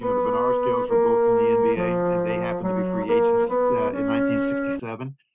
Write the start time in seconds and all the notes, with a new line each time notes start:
0.00 B3
0.89 A#3
1.75 F3
2.62 F#3
3.07 A#3
3.48 B3
3.91 C#4